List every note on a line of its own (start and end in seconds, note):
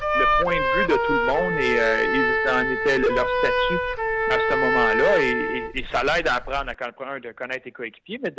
0.00 0.44 D5
0.46 0.88 C5
0.88 1.32 A#4
1.33 3.08 A4
3.08 3.96 B4
3.97 5.73 A4